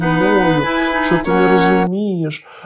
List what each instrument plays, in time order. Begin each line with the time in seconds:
0.00 bassoon B3, clarinet D#4, oboe B4, flute F#5
0.61 clarinet E4, bassoon E4, flute G#5
0.91 clarinet D#4
1.24 bassoon A#3, clarinet C#4, oboe C#5, flute F#5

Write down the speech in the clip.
мною, що ти не розумієш.